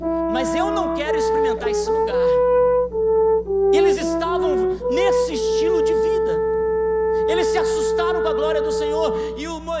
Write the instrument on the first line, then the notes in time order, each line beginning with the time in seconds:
horn
0.00 E4
1.05 A4
1.61 G#4
1.85 A4
2.09 B4
2.91 A4
3.45 G4
3.98 E4
4.24 F#4
4.80 B4
5.30 A4